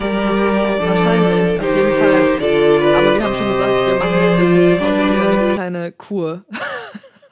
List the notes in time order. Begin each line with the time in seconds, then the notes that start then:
0.00 G3 G4 A#4 D5
0.78 F3 D4 A4
1.57 D#3 D#4 G4 C5
2.39 D3 F4 A4 D5
2.80 B4
3.19 C3 G4 C5 D#5
4.00 F3 G#4 D5
4.38 F4
4.79 G3 D4 B4
5.17 G4
5.39 F4